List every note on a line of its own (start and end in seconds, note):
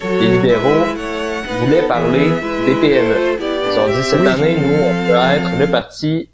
0.00 0.51 F#3
0.00 0.48 F#4
0.00 0.47 A4
0.00 0.47 C#5
0.48 0.95 G#3
0.48 1.45 E4
0.48 0.97 B4
0.48 0.95 E5
0.95 1.44 A3
0.95 1.46 C#5
0.95 1.92 F#5
1.45 1.93 B3
1.45 1.93 D#4
1.45 1.69 B4
1.69 1.93 A4
1.93 2.42 E3
1.93 2.41 B3
1.93 2.42 G#4
1.93 2.90 E5
2.41 2.90 G#3
2.41 3.13 E4
2.41 2.90 B4
2.90 3.38 A3
2.90 3.39 A4
2.90 3.38 C5
3.13 3.37 F4
3.37 3.86 B3
3.37 3.61 E4
3.37 4.35 G4
3.37 3.87 D5
3.63 3.87 D4
3.87 4.35 C4
3.87 5.82 C4
3.87 4.36 E5
4.36 5.82 F3
4.36 5.81 A4
4.36 5.81 F5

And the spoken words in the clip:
Les libéraux voulaient parler des PME. Ils ont dit cette année, nous, on veut être le parti